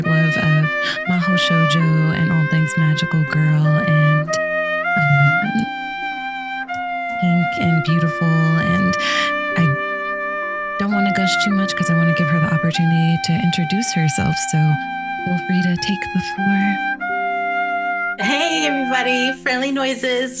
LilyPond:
\new Staff \with { instrumentName = "trumpet" } { \time 4/4 \tempo 4 = 99 dis''4 d''8 dis''16 f''16 d''4 c''4~ | c''2 d''4 dis''4 | f''4 g''2 f''4~ | f''4 d''2.~ |
d''2 f''4 d''4~ | d''4 g''2.~ | g''2 gis''4 g''4 | f''2 g''2 | }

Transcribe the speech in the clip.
love of Maho Shoujo and all things magical girl and uh, pink and beautiful. And I don't want to gush too much because I want to give her the opportunity to introduce herself. So feel free to take the floor. Hey, everybody. Friendly noises.